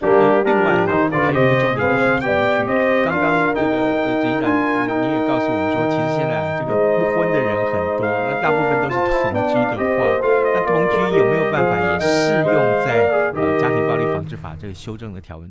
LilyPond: <<
  \new Staff \with { instrumentName = "trumpet" } { \time 4/4 \tempo 4 = 135 g'4 ais'4 c''8 d''8 dis''4 | f''4 g''4 dis''4 f''4 | g''2 gis''4 g''4~ | g''2. dis''4~ |
dis''2 f''2 | a''4 g''8 f''8 dis''4 f''8 dis''8 | d''4 dis''4 f''4 g''4 | f''2 dis''2 | }
  \new Staff \with { instrumentName = "horn" } { \time 4/4 d'4 g'4. b'8 c''4 | b'8 c''8 d''4 c''4 ais'4~ | ais'1~ | ais'2. c''4~ |
c''2. ais'4 | c''4 d''4 c''2 | ais'2 c''8 d''8 dis''4~ | dis''4 d''4 ais'2 | }
  \new Staff \with { instrumentName = "trombone" } { \time 4/4 ais4 d'4 dis'8 f'8 g'4 | gis'4 g'2 f'4 | dis'2 f'4 dis'4~ | dis'1~ |
dis'2. d'4 | f'8 e'8 d'4 g'4 f'4~ | f'4 g'4 gis'4 ais'4 | c''4 ais'8 gis'8 g'2 | }
  \new Staff \with { instrumentName = "tuba" } { \time 4/4 g4. f8 dis8 d8 c4 | c'4 b4 c'4 d'4 | dis'2 d'4 dis'4~ | dis'4 dis2 gis4~ |
gis2. ais4 | f'4 b4 c'8 ais8 a4 | ais8 gis8 g4 f4 dis4 | gis4 ais4 dis2 | }
>>